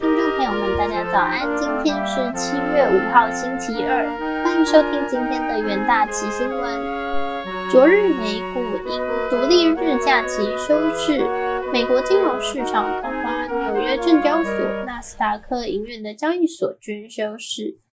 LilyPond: <<
  \new Staff \with { instrumentName = "flute" } { \time 4/4 \tempo 4 = 129 dis''4 d''4 c''4 d''4 | e''4 f''2.~ | f''4 g''4 gis''4 g''4 | gis''2 f''2 |
ais''2. dis''4 | e''4 fis''8 e''8 dis''4 e''4 | fis''4 dis''4. e''8 fis''4 | gis''4 fis''4 f''4 dis''4 | }
  \new Staff \with { instrumentName = "oboe" } { \time 4/4 ais'2 a'8 g'8 f'4 | g'4 a'2. | ais'1 | gis'4 c''4 cis''2~ |
cis''2. b'4~ | b'4 cis''4. b'4. | cis''4 b'2 ais'4 | gis'4 ais'8 c''8 cis''2 | }
  \new Staff \with { instrumentName = "clarinet" } { \time 4/4 g'4 f'4. dis'8 d'8 c'8 | ais4 c'2. | d'4 dis'4 f'4 dis'4~ | dis'4 gis'2. |
fis'1 | gis'4 fis'2 gis'4 | fis'2 gis'4 fis'4 | dis'4 cis'8 dis'8 f'4 ais'4 | }
  \new Staff \with { instrumentName = "bassoon" } { \time 4/4 dis4 ais4 f4 ais8 a8 | g4 f2. | ais4 dis'4 d'4 dis'4 | c'4 gis4 cis'2 |
fis2. b8 ais8 | gis4 ais4 b4 e4 | ais4 b4 ais8 gis8 dis'4 | c'8 b8 ais4. gis8 g4 | }
>>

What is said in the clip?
听众朋友们，大家早安！今天是七月五号，星期二，欢迎收听今天的元大旗新闻。昨日美股因独立日假期休市，美国金融市场包括纽约证交所、纳斯达克营运的交易所均休市。